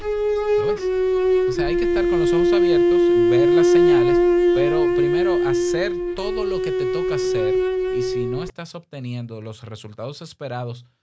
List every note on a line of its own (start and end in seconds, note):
0.00 0.77 G#4
0.78 1.55 F#4
1.55 6.16 F4
6.17 8.48 F#4